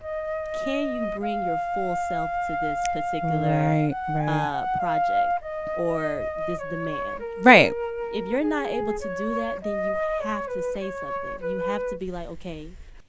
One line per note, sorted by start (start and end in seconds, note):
0.00 1.20 D#5
1.20 3.89 F5
3.89 4.19 F#5
4.19 4.49 G#5
4.51 4.79 F#5
4.79 5.39 F5
5.41 6.58 D#5
6.58 7.18 C#5
7.19 8.39 A#4
8.39 8.99 G#4
8.99 9.59 C#5
9.61 10.20 D#5
10.20 10.47 C#5
10.47 10.77 B4
10.79 11.39 C#5
11.40 12.00 B4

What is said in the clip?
Can you bring your full self to this particular Right. Right. uh, project or this demand? right. if you're not able to do that, then you have to say something. You have to be like, okay,